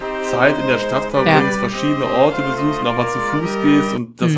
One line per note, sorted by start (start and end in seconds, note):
0.00 0.56 C4
0.00 1.13 D#4
0.00 0.57 G4
0.00 1.14 C5
0.58 1.15 G#3
0.58 1.10 C5
1.10 1.72 G3
1.10 2.27 G4
1.10 1.67 B4
1.10 1.71 D5
1.72 2.30 C4
1.72 2.86 C5
1.72 2.29 D#5
2.29 2.86 A3
2.29 3.40 F4
2.29 2.56 F5
2.56 2.85 D#5
2.86 3.14 A#3
2.86 3.98 A#4
2.86 3.42 D5
3.15 3.42 G#3
3.40 3.98 G3
3.40 3.97 G4
3.40 3.98 D#5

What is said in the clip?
Zeit in der Stadt verbringst, verschiedene Orte besuchst und auch mal zu Fuß gehst. Und das mhm.